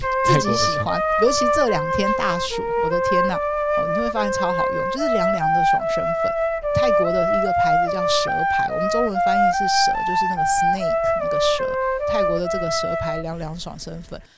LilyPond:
\new Staff \with { instrumentName = "flute" } { \time 4/4 \tempo 4 = 145 c''4 d''4 dis''4 d''4 | c''2 ais'4 c''4 | d''2 c''2 | e''4 g''4 e''2 |
d''4 e''4 f''4 d''4 | g''4 dis''4 f''4 g''4 | a''4 g''4 e''4 d''4 | c''4 d''4 e''2 | }